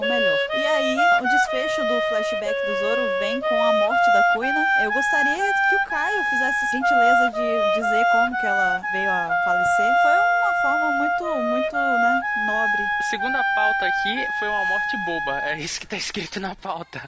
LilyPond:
\new Staff \with { instrumentName = "clarinet" } { \time 4/4 \tempo 4 = 123 cis''4 dis''4 f''8 fis''8 dis''4~ | dis''4 cis''2 dis''4 | f''4 g''4 gis''4 g''4 | gis''2 f''4 dis''4 |
f''4 fis''4 gis''4 f''4~ | f''2. dis''4 | f''4 gis''2 g''4~ | g''4 gis''2. | }